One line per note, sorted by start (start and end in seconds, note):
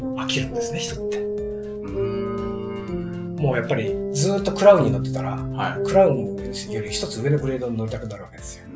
0.00 0.48 C4
0.52 0.95 A#3
0.95 1.90 G#3
1.93 2.87 G3
2.87 3.81 F3
3.81 4.76 G3
4.79 5.74 C3
5.74 6.66 G3
6.66 7.61 G#3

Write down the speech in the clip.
飽きるんですね、人って。うーん。もうやっぱりずっとクラウンに乗ってたら、はクラウンより一つ上のグレードに乗りたくなるわけですよ。